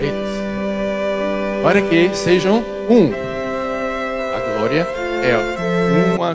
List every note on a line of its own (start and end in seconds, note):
0.00 3.05 G3
0.00 4.95 G4
0.00 3.09 B4
0.00 3.11 D5
3.10 4.32 C4
3.10 6.17 C5
3.10 4.94 E5
4.32 4.93 A#3
4.93 5.55 A3
4.93 5.57 F4
4.93 5.56 F5
5.56 6.17 F3
5.56 6.17 A4
5.56 6.17 E5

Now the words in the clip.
eles, para que sejam um. A glória é uma